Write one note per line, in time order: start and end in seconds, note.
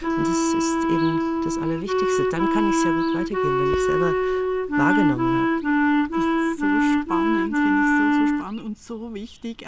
0.01 1.85 E4
1.85 2.32 F#4
2.35 3.29 E4
3.30 4.68 F#4
4.68 5.15 D4
5.15 5.61 E4
5.61 6.08 D4
6.08 6.55 E4
6.57 7.04 D4
7.06 7.49 E4
7.49 8.42 D4